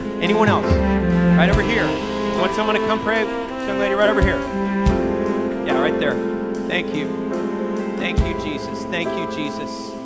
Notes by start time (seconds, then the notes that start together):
0.01 G#3
0.76 G3
1.00 F3
1.53 D#3
1.99 G#3
2.50 A3
3.00 A#3
3.49 C4
3.99 C#4
4.51 G3
5.01 G#3
5.52 A#3
5.99 G#3